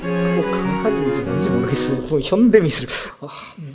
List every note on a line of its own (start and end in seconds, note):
0.00 0.42 F3
0.00 1.15 C#4
0.00 0.63 G#4
0.00 0.40 C#5
0.40 0.84 F#3
0.40 0.61 B4
0.63 1.04 F#4
0.63 0.85 A#4
0.84 1.25 C#3
0.84 1.26 G#4
1.04 1.23 F4
1.19 1.25 B3
1.19 1.64 C#4
1.25 1.66 F#2
1.25 1.67 A#3
1.25 2.09 F#4
1.67 2.10 B2
1.67 2.11 B3
1.67 2.08 D#4